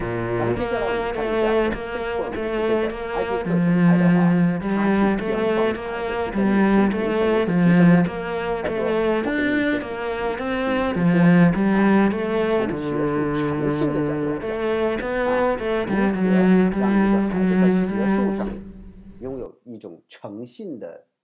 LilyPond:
\new Staff \with { instrumentName = "cello" } { \time 4/4 \tempo 4 = 104 ais,4 ais4 a4 ais4 | a4 ais4 f2 | g4 a4 ais4 g4 | a4 f4 ais4 a4 |
d'4 ais4 c'4 f4 | g4 a4 d2~ | d4 a4 b4 a8 g8 | fis4 g4 fis4 g4 | }